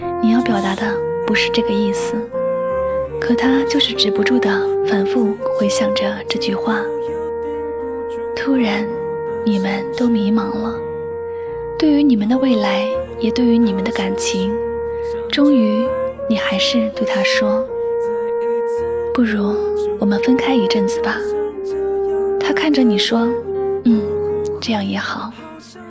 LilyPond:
\new Staff \with { instrumentName = "horn" } { \time 4/4 \tempo 4 = 78 f'4 ais'2 c''4 | ais'4 g'2 c''4 | ais'1~ | ais'1 |
c''4 ais'2. | c''4 cis''4 c''4 ais'4~ | ais'4 gis'4 ais'4. gis'8 | g'4. gis'8 ais'8 g'8 gis'4 | }